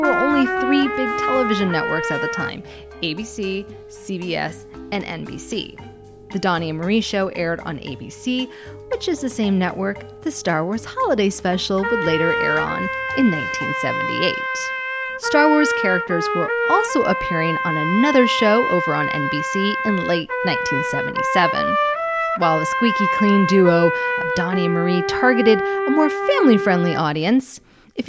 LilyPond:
\new Staff \with { instrumentName = "trumpet" } { \time 4/4 \tempo 4 = 71 f'8 fis'8 gis'4 ais'4 gis'4~ | gis'1~ | gis'1~ | gis'2 ais'4 c''4~ |
c''2 ais'4 gis'8 ais'8 | c''1 | b'4 c''8 d''8 e''8 c''4. | b'4 g'2. | }